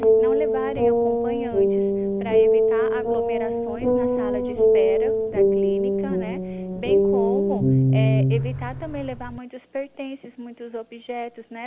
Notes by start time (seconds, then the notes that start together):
0.00 A3
0.77 A#3
1.52 G3
2.29 A3
3.04 A#3
3.83 B3
4.56 A3
5.34 G3
6.08 F#3
6.87 G3
7.59 C3